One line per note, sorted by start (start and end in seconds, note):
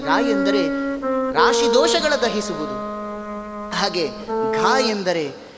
0.00 0.98 C#4
1.01 1.34 C4
1.35 1.97 A#3
1.97 4.26 G#3
4.26 4.91 A3